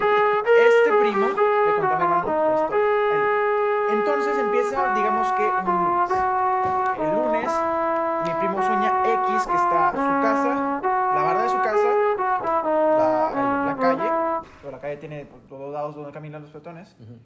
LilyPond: \new Staff \with { instrumentName = "trombone" } { \time 4/4 \tempo 4 = 133 gis'4 ais'4 gis'8 g'8 gis'4 | fis'8 f'8 dis'4 gis'2~ | gis'2~ gis'8 fis'4.~ | fis'8 f'4 fis'2 dis'8~ |
dis'8 e'2~ e'8 fis'4~ | fis'4 f'4 cis'2 | fis'2 gis'4 fis'8 e'8 | dis'4. cis'4 c'8 e'4 | }